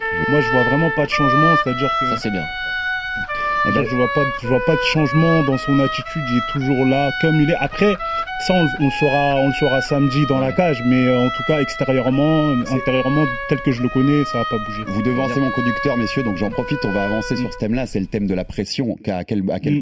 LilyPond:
\new Staff \with { instrumentName = "oboe" } { \time 4/4 \tempo 4 = 109 a'2 d''4 e''4 | fis''2 d''4 cis''4 | b'4 cis''4 dis''4 e''4 | fis''2 dis''8 e''8 fis''4 |
gis''4 fis''4 dis''4 e''4~ | e''2 dis''4 cis''4~ | cis''4 dis''2 cis''4~ | cis''2 b'2 | }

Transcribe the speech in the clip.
Je- Moi, je vois vraiment pas de changement, c'est-à-dire que ça c'est bien. Eh ben, je vois pas, je vois pas de changement dans son attitude. Il est toujours là, comme il est. Après, ça, on, le- on le saura, on le saura samedi dans la cage, mais euh, en tout cas, extérieurement, intérieurement, tel que je le connais, ça a pas bougé. Vous devancez mon conducteur, messieurs, donc j'en profite, on va avancer sur ce thème-là, c'est le thème de la pression, à quel, à quel Mm.